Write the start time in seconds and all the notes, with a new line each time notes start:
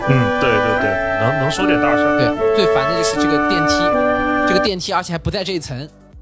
0.00 B3 B4 D5 G5
0.76 C#4 A4 E5
1.55 D4 D5 F#5
2.35 A3 C#5 E5
3.13 D4 D5 F#5
3.91 B3 D4 G5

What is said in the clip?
嗯，对对对，能能说点大事儿。对，最烦的就是这个电梯，这个电梯而且还不在这一层，